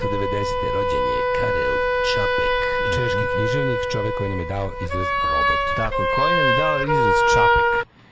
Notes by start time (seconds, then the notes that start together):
0.00 B4
4.89 C#5
5.91 C5
6.87 A#4